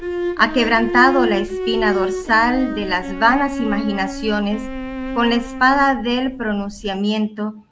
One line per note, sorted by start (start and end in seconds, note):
0.00 0.37 F4
0.37 0.75 D#4
0.76 1.48 F4
1.48 2.23 F#4
2.26 3.00 D#4
3.00 4.48 C#4
4.48 5.98 C4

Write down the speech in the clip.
Ha quebrantado la espina dorsal de las vanas imaginaciones con la espada del pronunciamiento